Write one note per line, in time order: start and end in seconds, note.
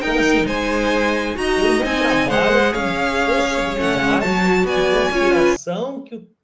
0.00 1.34 D#4
0.00 0.45 D#4
0.00 0.46 A#4
0.00 0.45 G5
0.45 1.36 G#3
0.45 1.37 C5
0.45 1.37 G#5
1.34 1.82 D#4
1.34 1.80 F#4
1.34 1.82 A#5
1.40 2.27 D#5
1.84 2.29 C4
1.84 2.29 D#4
1.84 2.29 G#5
2.27 2.74 G#3
2.27 3.76 G#4
2.27 2.72 C5
2.27 2.73 F#5
2.72 3.77 C#4
2.72 4.65 C#5
2.72 3.76 F5
3.76 4.00 A3
3.76 4.21 C#4
3.76 4.20 F#5
4.00 4.23 G#3
4.20 4.64 F#3
4.20 5.12 F#4
4.20 4.65 A5
4.64 5.09 B3
4.64 5.13 D5
4.64 5.56 G#5
5.10 5.56 C#4
5.10 5.56 F4
5.10 5.33 C#5
5.33 5.56 B4